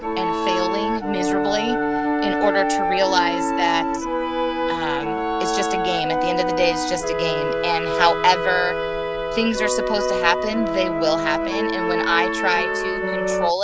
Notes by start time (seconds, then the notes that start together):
0.00 A3 E4 C#5 A5
0.99 D3 D4 A4 F#5
2.01 D4
2.52 G5
3.00 C#4 E4 A5
4.00 B3 B4 G#5
5.00 A3 C#5 F#5
6.00 B3 D#4 B4
6.99 E3 G#4 E5
9.51 B3 F#4 D#5
10.50 G#3 E4 E5
11.48 A3 A4 C#5
12.51 G#3 F#4
13.00 F#3 D5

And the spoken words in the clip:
and failing miserably in order to realize that um, it's just a game. At the end of the day, it's just a game. And however things are supposed to happen, they will happen. And when I try to control